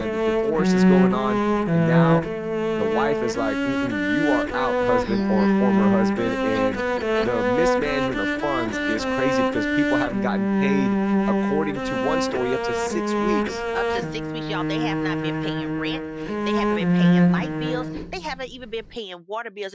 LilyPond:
\new Staff \with { instrumentName = "cello" } { \time 4/4 \tempo 4 = 107 a4 fis4 gis4 e4 | a2 cis'4 d'4 | b4 g2 c'4 | b8 a8 b4 c'8 d'8 e'8 d'8 |
c'4 d'4 g2~ | g4 c'4 ais4 gis4 | ais4 dis2.~ | dis4 gis4 f4 dis4 | }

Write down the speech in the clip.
Then the divorce is going on, and now the wife is like, Mm-mm, "You are out, husband or Mhm. former husband." And the mismanagement of funds is Mhm. crazy because people haven't gotten paid, according to one story, up to six weeks. up to six weeks, y'all. They have not been paying rent. They haven't been paying light bills. They haven't even been paying water bills.